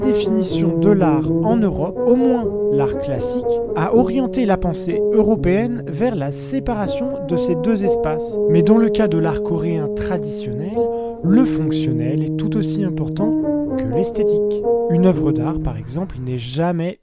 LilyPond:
\new Staff \with { instrumentName = "tuba" } { \time 4/4 \tempo 4 = 123 gis8 fis8 e4 dis8 e8 fis4 | b8 ais8 gis4 cis'8 b8 ais8 gis8 | fis2 gis4 cis4~ | cis2 cis'4 b4 |
ais4 gis2.~ | gis2 ais4 dis4~ | dis2. dis'8 d'8 | c'8 ais8 gis4 ais4 dis4 | }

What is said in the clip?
définition de l'art en Europe, au moins l'art classique, a orienté la pensée européenne vers la séparation de ces deux espaces. Mais dans le cas de l'art coréen traditionnel, le fonctionnel est tout aussi important que l'esthétique. Une œuvre d'art, par exemple, n'est jamais